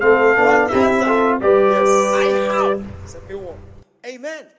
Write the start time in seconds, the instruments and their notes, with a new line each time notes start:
0.00 tuba A3, trombone C4, horn A4, trumpet F5
0.35 tuba B3, trombone D4
0.68 tuba C4, trombone E4, horn G4, trumpet E5
1.06 trombone F4, horn A4
1.40 tuba G3, trombone G4, horn B4, trumpet D5